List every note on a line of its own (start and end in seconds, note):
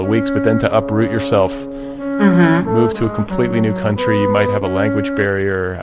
0.00 0.65 C#4
0.65 1.97 C#3
1.97 2.63 C#4
2.64 2.92 A3
2.92 3.25 G#3
3.29 3.95 F#3
3.95 4.60 B3
4.60 5.25 C#4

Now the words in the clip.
of weeks, but then to uproot yourself, Mm-hmm. move to a completely new country. You might have a language barrier.